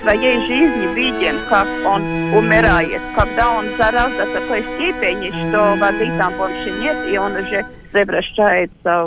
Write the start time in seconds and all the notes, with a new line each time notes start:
0.00 C4 E4 A4 A5
0.48 B3 G#4 G#5
0.96 A3 C#5 F#5
1.43 B3 D#4 B4
1.91 E3 E4 G#5
2.89 B3 D#4 F#5
5.30 E3 E4 G#5
5.54 F#3
5.79 G#3
6.02 E3
6.24 B3 D#4 F#5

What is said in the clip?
своей жизни видим, как он умирает, когда он зарас до такой степени, что воды там больше нет, и он уже превращается